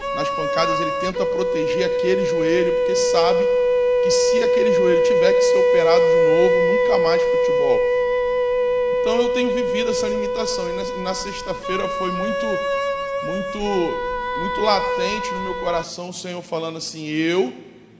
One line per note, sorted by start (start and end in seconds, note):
0.00 1.13 C#5
1.14 11.61 B4
11.62 13.60 C#5
13.64 15.84 B4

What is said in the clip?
nas pancadas, ele tenta proteger aquele joelho, porque sabe que se aquele joelho tiver que ser operado de novo, nunca mais futebol. Então eu tenho vivido essa limitação. E na, sexta-feira foi muito, muito, muito latente no meu coração o Senhor falando assim: Eu